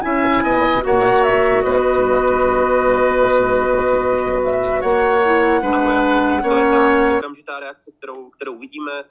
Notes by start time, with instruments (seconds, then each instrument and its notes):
0.00 bassoon C#4, clarinet E4, oboe E5, flute G#5
0.42 bassoon B3, oboe D#5
0.80 bassoon A#3, clarinet F#4, oboe C#5, flute F#5
1.23 flute E5
1.62 bassoon B3, oboe B4, flute D#5
4.44 flute E5
4.80 bassoon A#3, oboe C#5, flute F#5
5.25 clarinet E4
5.62 bassoon G#3, clarinet D4, oboe B4
6.42 bassoon A#3, clarinet C#4, oboe C#5